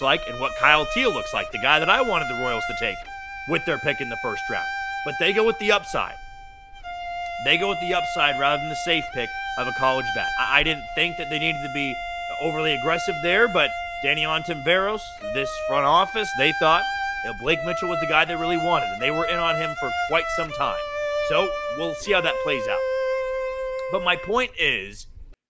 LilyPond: \new Staff \with { instrumentName = "violin" } { \time 4/4 \tempo 4 = 79 dis''2 f''2 | g''1~ | g''4 f''2. | g''2 f''2~ |
f''1 | dis''4 g''2 e''4 | f''4 e''4 f''8 e''8 d''4~ | d''4 c''2. | }